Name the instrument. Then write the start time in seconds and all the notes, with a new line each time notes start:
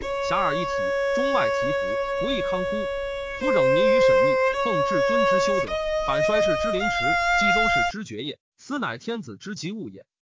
violin
0.02 C#5
3.41 C5
4.53 C#5
5.67 D#5
6.79 F5